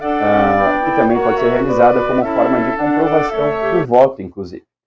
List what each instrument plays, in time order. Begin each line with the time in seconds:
0.00 bassoon D4, clarinet A4, oboe D5, flute F#5
0.27 bassoon C#4
0.56 bassoon B3, clarinet D4, flute G5
0.81 clarinet E4
1.08 bassoon A#3, clarinet F#4, oboe C#5, flute F#5
1.36 flute E5
1.66 bassoon B3, oboe B4, flute D5
2.20 bassoon C#4, clarinet E4, oboe A4, flute E5
2.76 bassoon D4, clarinet D4, flute F#5
3.00 clarinet A4, oboe D5
3.29 bassoon A3, oboe C#5, flute E5
3.61 clarinet G4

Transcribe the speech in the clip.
uh, que também pode ser realizada como forma de comprovação do voto, inclusive.